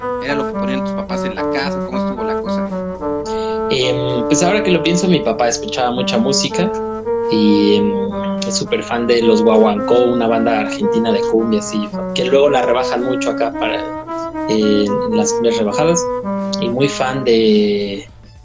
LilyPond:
\new Staff \with { instrumentName = "bassoon" } { \time 4/4 \tempo 4 = 111 b8 a8 g4 fis8 d8 fis8 g8 | a8 g8 fis8 d8 a4 d4~ | d2. g4 | a4 ais2 g4 |
gis4 ais4 c'4 cis'4 | ais4 gis4 fis4 b4 | cis'4 dis'4 e'8 dis'8 cis'8 b8 | ais4 b4 g4 gis4 | }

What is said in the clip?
era lo que ponían tus papás en la casa, cómo estuvo la cosa. Em, pues ahora que lo pienso, mi papá escuchaba mucha música y em, es súper fan de los Guaguancó, una banda argentina de cumbia, así, que luego la rebajan mucho acá para eh, las cumbias rebajadas y muy fan de,